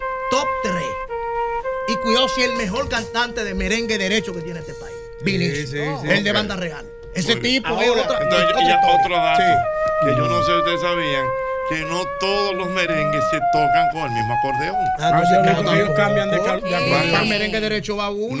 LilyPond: \new Staff \with { instrumentName = "flute" } { \time 4/4 \tempo 4 = 112 c''2 ais'4 c''4~ | c''4 ais'2.~ | ais'1~ | ais'2. dis''4 |
g''4 f''4 dis''4 d''4 | c''2 cis''2 | dis''4 f''4 gis''4. fis''8 | f''4 dis''2 cis''4 | }